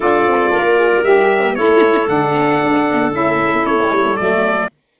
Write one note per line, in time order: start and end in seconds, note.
0.00 0.27 D4
0.00 1.03 F4
0.00 0.51 A4
0.00 1.04 D5
0.27 0.53 C4
0.51 1.03 A#3
0.51 1.55 A#4
1.03 1.55 G3
1.03 1.56 G4
1.03 1.55 E5
1.55 2.07 A3
1.55 2.07 E4
1.55 4.68 A4
1.55 2.07 C#5
2.07 2.60 D3
2.07 3.11 D4
2.07 3.12 F#5
2.62 3.13 D4
3.11 3.65 C#4
3.11 4.16 E4
3.11 3.65 E5
3.65 3.91 A3
3.65 4.16 C#5
3.91 4.17 G3
4.16 4.68 F#3
4.16 4.68 A3
4.16 4.68 D5